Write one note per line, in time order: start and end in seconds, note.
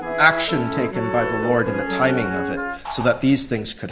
0.00 0.46 E3
0.00 0.12 B3
0.00 0.46 G#4
0.00 0.47 E5
0.12 0.46 E4
0.46 0.71 A3
0.46 0.91 C#4
0.46 0.92 E4
0.46 0.92 A4
0.73 0.91 G#3
0.91 1.14 F#3
0.91 1.60 F#4
0.91 1.62 A4
0.91 1.39 C#5
1.17 1.40 E3
1.39 1.63 D#3
1.39 1.84 B4
1.61 1.86 F3
1.61 2.76 C#4
1.61 2.08 G#4
1.84 2.31 F#3
1.84 2.28 A4
2.08 2.54 F#4
2.28 2.77 C#3
2.28 2.73 G#4
2.55 2.78 F4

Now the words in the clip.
action taken by the Lord in the timing of it so that these things could